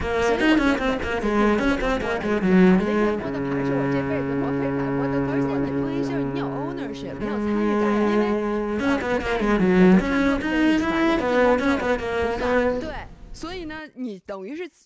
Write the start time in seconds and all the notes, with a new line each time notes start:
0.01 A#3
0.40 D#4
0.57 C#4
0.78 C4
1.02 A#3
1.21 G#3
1.58 C#4
1.80 C4
2.01 A#3
2.22 G#3
2.41 F#3
2.79 G#3
3.23 C#3
7.20 G#3
8.79 C#4
9.01 B3
9.21 A#3
9.39 G#3
9.59 F#3
9.99 C#4
10.41 D#4
10.80 E4
11.19 B3
11.59 C#4
11.80 B3
11.99 A#3
12.39 B3